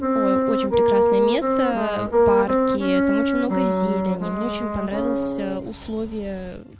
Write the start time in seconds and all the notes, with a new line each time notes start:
0.00 C4
0.69 A#3
1.40 C4
1.73 G#3
2.11 A#3
2.46 C4
2.78 C#4
3.49 F#3
4.20 G#3
4.90 C#3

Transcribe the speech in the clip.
Ой, очень прекрасное место, парки, там очень много зелени. Мне очень понравилось э, условия